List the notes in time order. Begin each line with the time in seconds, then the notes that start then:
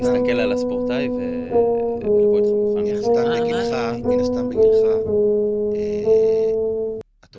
0.00 B3
1.51 A#3
2.03 G#3
3.02 A#3
4.03 B3
4.55 A3
5.05 G#3
6.03 A3